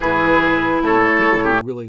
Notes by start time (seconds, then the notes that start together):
0.00 E3 E4 G#4 B4
0.82 A3 A4 C#5
1.44 G4